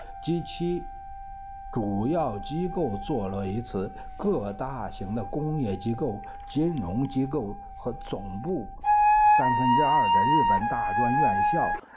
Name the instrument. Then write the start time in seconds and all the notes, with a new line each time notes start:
flute
0.00 G5
8.83 G#5
9.41 A#5
10.59 G#5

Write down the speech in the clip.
及其主要机构坐落于此，各大型的工业机构、金融机构和总部，三分之二的日本大专院校，